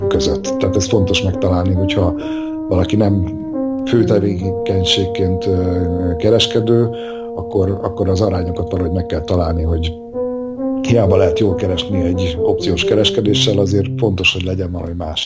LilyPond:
\new Staff \with { instrumentName = "tuba" } { \time 4/4 \tempo 4 = 136 g4 c'4 b4 c'4 | d'4 dis'2. | c'4 f4 ais2~ | ais1~ |
ais1~ | ais2. b4 | c'4 a4 b4 c'8 b8 | a8 f8 g4 c2 | }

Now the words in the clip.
között. Tehát ez fontos megtalálni, hogyha valaki nem főtevékenységként kereskedő, akkor, akkor az arányokat valahogy meg kell találni, hogy hiába lehet jól keresni egy opciós kereskedéssel, azért fontos, hogy legyen valami más